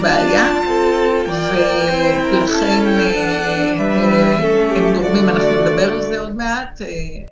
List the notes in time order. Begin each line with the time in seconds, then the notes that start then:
0.00 D4 F4 D5 A5
0.65 C4 A4
1.24 A#3 D5 G5
1.88 C4 E4 C5
2.23 A#4
2.48 C#4 A4 A5
2.84 G5
3.13 D4 F#5
3.77 G3 B4 E5
4.38 A3 C#4 A4
4.69 G4
5.01 D3 A3 F#4 D5